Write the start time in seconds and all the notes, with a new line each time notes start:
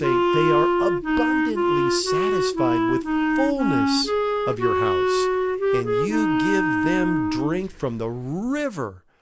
0.00 F4
1.01 D#4
1.52 F4
2.02 F#4
2.53 E4
3.02 D#4
3.53 C#4
4.04 G#4
4.57 F#4
5.58 G4
5.84 G#4
6.07 D#4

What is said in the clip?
8 They are abundantly satisfied with fullness of your house, and you give them drink from the river